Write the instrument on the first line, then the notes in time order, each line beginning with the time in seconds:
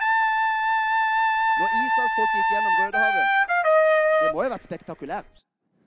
trumpet
0.00 A5
2.92 G5
3.48 F5
3.64 D#5